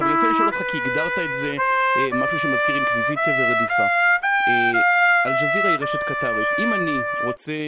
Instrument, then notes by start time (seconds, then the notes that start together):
trumpet
0.00 E4
0.51 B4
1.57 C5
2.10 D5
3.15 E5
3.68 F5
4.22 G5
4.73 F5
5.26 E5
5.81 D5